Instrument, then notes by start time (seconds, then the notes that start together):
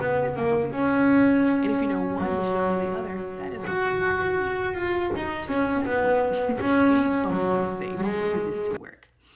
double bass
0.00 B3
0.36 A#3
0.72 C#4
2.18 F#3
3.66 F#4
4.74 F4
5.16 D#4
5.48 C#4
5.85 B3
6.61 C#4
7.30 F#3
8.03 G#3